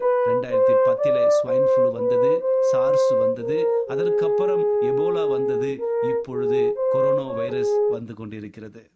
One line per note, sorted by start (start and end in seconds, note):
0.00 0.47 B4
0.49 0.97 C5
0.97 1.45 D5
1.46 1.95 C5
1.95 2.40 B4
2.40 3.37 C5
3.39 3.87 A#4
3.87 5.78 G#4
5.78 6.26 A#4
6.31 6.75 G#4
6.75 7.24 C5
7.26 7.48 C#5
7.48 7.97 G#4